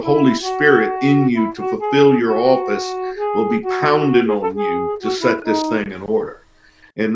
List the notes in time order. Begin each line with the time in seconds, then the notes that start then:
0.00 E4
0.39 F#4
1.31 E4
1.56 F#4
1.76 G#4
2.23 F#4
3.15 G#4
3.60 F#4
4.26 G#4
4.40 A4
4.53 G#4
4.99 F#4
5.18 E4
5.42 D#4